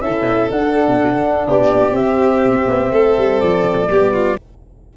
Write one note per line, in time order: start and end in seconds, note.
0.00 0.48 C#4
0.00 0.50 E4
0.00 1.47 A4
0.00 0.49 E5
0.50 1.47 D4
0.50 1.95 D4
0.50 1.47 F#5
1.47 1.91 B3
1.47 2.92 G4
1.47 1.95 D5
1.91 2.63 C4
1.91 3.88 C4
1.91 3.40 E5
2.68 2.91 B3
2.91 3.15 A3
2.91 3.89 A4
3.17 3.41 G3
3.40 3.89 F3
3.40 4.36 D5
3.89 4.37 G3
3.89 4.37 B3
3.89 4.13 G4
4.13 4.37 F4